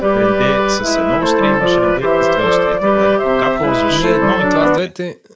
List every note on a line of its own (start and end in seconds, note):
0.00 0.81 G3
0.00 0.81 G4
0.00 1.20 B4
0.00 0.80 D5
0.81 1.21 G#3
0.81 1.61 E4
0.81 1.21 E5
1.20 1.39 A3
1.20 1.80 A4
1.20 1.59 C5
1.39 1.59 G3
1.59 1.99 F3
1.59 1.98 F4
1.59 1.99 D5
1.82 2.00 B4
1.98 2.42 E3
1.98 2.38 G4
1.98 2.80 C5
1.98 2.38 E5
2.38 2.80 F3
2.38 2.79 A4
2.38 3.18 D5
2.80 3.20 G3
2.80 3.59 G4
2.80 3.18 B4
3.18 3.63 C3
3.18 3.58 C5
3.18 3.98 E5
3.59 4.01 G#3
3.59 4.39 E4
3.59 4.02 B4
4.01 4.20 A3
4.01 4.59 A4
4.01 4.38 C5
4.20 4.37 G3
4.37 4.57 F#3
4.37 4.78 D4
4.37 4.78 D5
4.59 4.78 B3
4.59 4.78 F#4